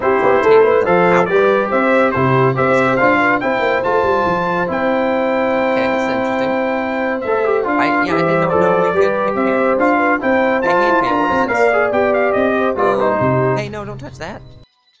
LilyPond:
<<
  \new Staff \with { instrumentName = "trumpet" } { \time 4/4 \tempo 4 = 141 c''2 f''4 d''4 | e''4 c''4 e''4 f''4 | g''4 a''2 g''4~ | g''1~ |
g''4 e''4 f''4 e''4 | d''2 e''4 f''4 | g''4 a''4 ais''4 f''4 | g''8 f''8 dis''4 d''8 c''4. | }
  \new Staff \with { instrumentName = "horn" } { \time 4/4 g'4 a'8 b'8 c''4 b'4 | c''4 g'4 c''4. b'8 | c''1~ | c''1~ |
c''2~ c''8 b'8 c''4~ | c''4 b'4 c''4. b'8 | c''2 ais'8 c''8 d''4~ | d''4. c''8 b'4 g'4 | }
  \new Staff \with { instrumentName = "trombone" } { \time 4/4 e'2 a'4 g'4~ | g'4 e'4 g'4 f'4 | e'4 f'2 e'4~ | e'1~ |
e'4 a'8 g'8 f'4 g'4 | a'4 g'2 f'4 | e'4 f'2 ais'8 gis'8 | g'2 f'8 dis'4. | }
  \new Staff \with { instrumentName = "tuba" } { \time 4/4 c'8 b8 a4 f4 g4 | c'4 c4 c'4 d'4 | c'8 ais8 a8 g8 f4 c'4~ | c'1~ |
c'4 a4 d'4 e4 | f4 g4 c'4 d'4 | c'4 f'8 e'8 d'8 c'8 ais4 | b4 c'4 g4 c4 | }
>>